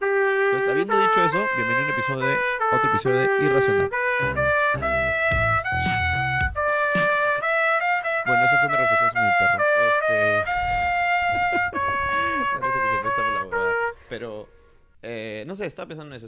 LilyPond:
\new Staff \with { instrumentName = "trumpet" } { \time 4/4 \tempo 4 = 138 g'2 a'4 c''4~ | c''4 b'4 a'4 g'4~ | g'4 b'4 d''4 e''4~ | e''4 fis''2 d''4~ |
d''4 e''4 f''8 e''8 f''4 | e''4 f''4 d''4 dis''4 | f''2. cis''4~ | cis''4 c''4 cis''4 ais'4 | }